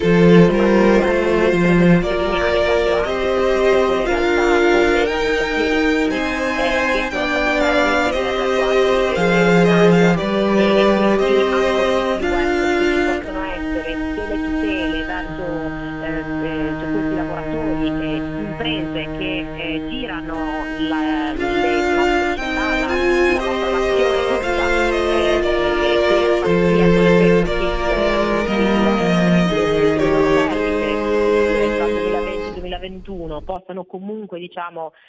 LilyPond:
<<
  \new Staff \with { instrumentName = "violin" } { \time 4/4 \tempo 4 = 59 c''2 d''4 dis''4 | f''4 g''4 gis''4 g''8 f''8 | dis''4 f''8 dis''16 f''16 d''4 dis''4 | f''4 g''2.~ |
g''1~ | g''4 f''4 g''8 gis''8 dis''4 | f''8 dis''8 d''4 c''4 d''4 | dis''4. cis''8 c''2 | }
  \new Staff \with { instrumentName = "violin" } { \time 4/4 a'8 ais'8 c''4 ais'4 c''4 | ais'2 c''4 d''4 | c''2 b'4 c''4 | ais'1~ |
ais'1~ | ais'2. c''4~ | c''4 ais'4 a'4 ais'4~ | ais'4 gis'8 g'8 gis'2 | }
  \new Staff \with { instrumentName = "viola" } { \time 4/4 f'2. g'4 | f'4 dis'2 d'4 | g'4 gis'4 g'2 | f'4 dis'2.~ |
dis'1~ | dis'4 f'4 dis'8 f'8 g'4 | f'1 | ais4 dis'2. | }
  \new Staff \with { instrumentName = "cello" } { \time 4/4 f8 g8 a8 f8 ais4 c'4 | d'4 dis'4 c'4 b4 | c'4 f4 g4 c'4 | d'4 dis'2 dis4~ |
dis1 | dis'4 d'4 c'4. ais8 | a4 ais4 f4 ais8 gis8 | g8 f8 dis4 gis2 | }
>>